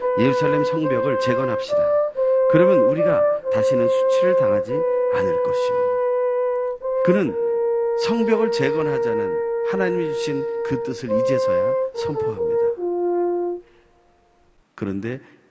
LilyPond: \new Staff \with { instrumentName = "horn" } { \time 4/4 \tempo 4 = 141 b'2 c''2 | d''4 c''2 d''4 | c''2. b'4~ | b'1 |
c''4 ais'2.~ | ais'1~ | ais'2 c''2 | ais'8 a'8 ais'4 f'2 | }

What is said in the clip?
예루살렘 성벽을 재건합시다. 그러면 우리가 다시는 수치를 당하지 않을 것이요. 그는 성벽을 재건하자는 하나님이 주신 그 뜻을 이제서야 선포합니다. 그런데